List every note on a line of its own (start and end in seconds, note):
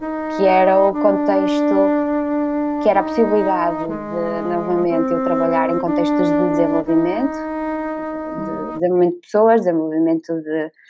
0.00 0.93 D#4
0.93 2.89 D4
2.92 3.88 D#4
3.88 4.86 G#3
4.88 5.85 C4
5.85 6.83 D4
6.85 8.80 D#4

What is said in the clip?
que era o contexto que era a possibilidade de, novamente, eu trabalhar em contextos de desenvolvimento, de desenvolvimento de pessoas, desenvolvimento de,